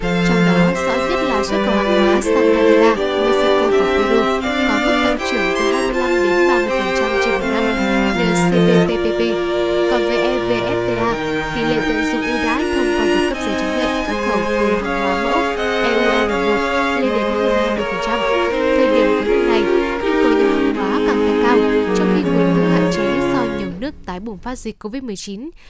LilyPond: <<
  \new Staff \with { instrumentName = "violin" } { \time 4/4 \tempo 4 = 81 f''4 e''4 d''4 c''4 | d''4 e''4 f''4 g''8 c'''16 ais''16 | a''4 g''4 f''4. dis''8 | d''2. g''4~ |
g''8 gis''8 ais''4 gis''2 | f''4 fis''4 f''4 dis''4 | cis''4 c''4 ais'2 | gis'2 cis''2 | }
  \new Staff \with { instrumentName = "violin" } { \time 4/4 c''2 b'4 a'4 | g'2 d''4 c''4~ | c''2. ais'8 a'8 | ais'1~ |
ais'2 dis''4 c''4 | cis''4 dis''4 cis''4 c''4 | ais'4. gis'4 g'16 f'16 g'4 | dis'2 cis'8 dis'8 f'4 | }
  \new Staff \with { instrumentName = "viola" } { \time 4/4 a'4 g'4. f'8 e'4 | d'4. c'4 b8 g'4 | f'4 g'4 c'4 f'4~ | f'2. dis'4~ |
dis'4 f'4 dis'4 gis'4~ | gis'1~ | gis'8 g'16 f'16 dis'4 f'4 dis'8 cis'8 | c'4. ais8 gis4 cis'4 | }
  \new Staff \with { instrumentName = "cello" } { \time 4/4 f4 c'4 g4 a4 | b4 c'4 d'4 e'4 | f'4 c'8 ais8 a8 g8 f4 | ais2 ais,4 dis4 |
dis'4 d'4 c'4 gis4 | cis'4 c'4 cis'4 gis4 | ais4 c'4 cis'4 dis'4 | gis4. fis8 f4 cis4 | }
>>